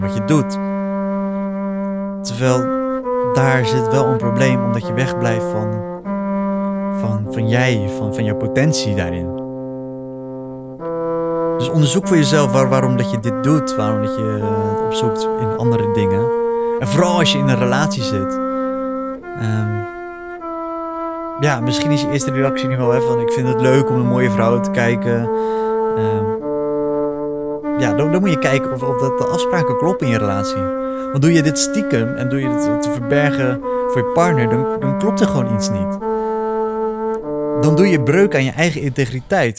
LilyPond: \new Staff \with { instrumentName = "bassoon" } { \time 4/4 \tempo 4 = 50 g2 c'8 b8 a8 g8 | f4 g4 c2~ | c4 e4 g4 c'4 | a4 ais4 g4 c'4 |
f'4 e'4 d'8 c'8 ais8 a8 | g4 a4 d4 d'8 c'8 | b4 c'4 cis'4 d'8 cis'8 | b8 a8 g4 a4 d4 | }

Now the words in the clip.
wat je doet. Terwijl daar zit wel een probleem, omdat je wegblijft van, van, van jij, van, van jouw potentie daarin. Dus onderzoek voor jezelf waar, waarom dat je dit doet, waarom dat je het opzoekt in andere dingen. En vooral als je in een relatie zit. Ehm, ja, misschien is je eerste reactie nu wel hè, van ik vind het leuk om een mooie vrouw te kijken. Ehm, ja, dan, dan moet je kijken of, of dat de afspraken kloppen in je relatie. Want doe je dit stiekem en doe je het te verbergen voor je partner, dan, dan klopt er gewoon iets niet. Dan doe je breuk aan je eigen integriteit.